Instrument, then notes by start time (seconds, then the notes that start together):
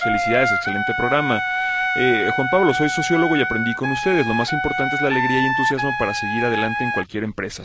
trumpet
0.00 F5
0.64 F#5
3.82 G#5
4.47 F#5
5.09 A5
5.76 G#5